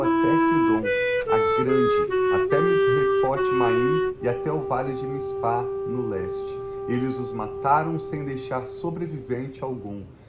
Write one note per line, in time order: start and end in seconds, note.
0.00 0.82 E4
0.82 1.23 B4
1.26 1.66 A4
1.66 2.07 G#4
2.07 2.47 F#4
2.47 3.30 G4
3.34 4.12 F#4
4.12 9.87 G4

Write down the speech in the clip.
até Sidom. a grande, até Misrefote Maim e até o vale de Mispá, no leste. Eles os mataram sem deixar sobrevivente algum.